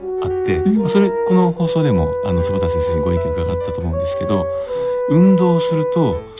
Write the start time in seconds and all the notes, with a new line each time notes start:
0.00 F#4
0.76 A#4
1.56 B4
3.90 C#5
4.67 B4